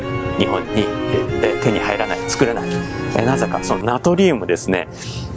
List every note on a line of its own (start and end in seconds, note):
0.00 0.65 A#3
0.00 0.64 C#4
0.00 0.32 F#4
0.00 0.64 C#5
0.35 0.65 F4
0.64 1.29 C4
0.64 1.28 D#4
0.64 0.96 G#4
0.64 1.28 D#5
0.97 1.28 F#4
1.28 1.58 C#4
1.28 1.59 F4
1.28 1.92 G#4
1.28 2.21 F5
1.58 1.90 C4
1.58 1.92 D#4
1.92 2.57 A#3
1.92 3.81 C#4
1.92 2.55 A#4
2.21 2.53 F#5
2.55 2.85 F3
2.55 2.87 G#4
2.55 3.81 G#5
2.85 3.17 D#3
2.85 3.18 F#4
3.18 3.53 F3
3.18 3.50 G#4
3.52 3.81 F#3
3.52 3.81 A#4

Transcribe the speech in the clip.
日本に、えー、で手に入らない、作れない。えー、なぜか、そのナトリウムですね。